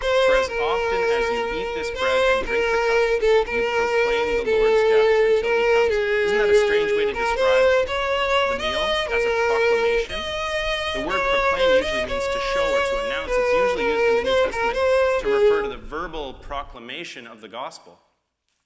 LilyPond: \new Staff \with { instrumentName = "violin" } { \time 4/4 \tempo 4 = 122 c''4 ais'2. | c''4 ais'4. a'8 ais'4~ | ais'4 a'2 ais'4 | gis'2~ gis'8 ais'8 c''4 |
cis''4. dis''4 ais'4.~ | ais'8 dis''2 cis''4 c''8 | dis''8 cis''2~ cis''8 b'4 | ais'4 c''8 ais'8 c''4 gis'4 | }